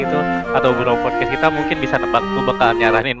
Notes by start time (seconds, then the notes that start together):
0.00 F3 C4 A4 F5
0.42 A#3 F4 D5
0.64 C4 D#5
0.86 D4 A#4 F5
1.12 F4
1.29 D#4 G5
1.52 D4
1.72 C4 D#5 G#5
1.96 F4
2.16 G3 G4 A#5
2.59 G#3 F4
2.79 A#3 D5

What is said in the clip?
gitu atau belum podcast kita mungkin bisa nebak gue bakal nyaranin